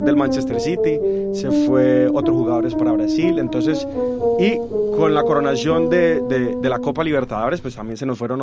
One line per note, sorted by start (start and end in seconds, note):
0.00 0.25 D4
0.26 0.50 C4
0.52 0.75 A#3
0.75 1.00 A3
1.00 1.47 G3
1.47 2.21 D4
2.22 2.71 E4
2.71 3.20 D#4
3.22 3.46 E4
3.46 3.69 D#4
3.69 3.94 C#4
3.95 4.19 B3
4.19 4.69 A#3
4.71 5.17 G#3
5.17 5.66 A#3
5.69 6.92 B3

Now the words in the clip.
es del Manchester City, se fue otros jugadores para Brasil. Entonces, y con la coronación de, de, de la Copa Libertadores, pues también se nos fueron